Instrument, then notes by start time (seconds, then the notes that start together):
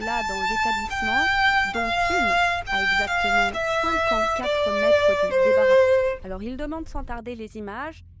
violin
0.00 A5
0.90 G5
1.73 F5
2.66 G5
3.07 F5
3.53 E5
4.43 D5
5.30 C5